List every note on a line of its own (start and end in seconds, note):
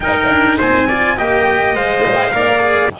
0.00 0.87 D#4
0.00 0.29 D#4
0.00 0.58 A#4
0.00 0.57 G5
0.29 0.58 D4
0.58 1.18 C4
0.58 0.87 C5
0.58 1.18 G#5
0.87 1.17 F4
0.87 1.16 D5
1.17 1.74 A#3
1.17 1.75 G4
1.17 2.34 D#5
1.17 1.75 G5
1.74 2.33 G#3
1.74 2.32 C5
1.74 2.90 F5
2.32 2.90 A#3
2.32 2.59 A#4
2.32 2.90 D5
2.59 2.89 G#4